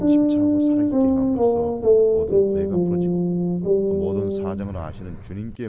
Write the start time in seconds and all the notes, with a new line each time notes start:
0.00 D4
0.91 C4
1.36 A#3
1.82 A3
2.30 G3
2.71 F3
3.64 G3